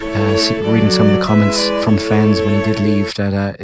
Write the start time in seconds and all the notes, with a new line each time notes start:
0.00 A3 E4 A4 C#5
0.62 F#3 F#4 D5
1.26 G#3 E4 B4 E5
1.56 D5
1.86 A3 A4 C#5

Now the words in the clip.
Uh, see, reading some of the comments from fans when he did leave, that uh,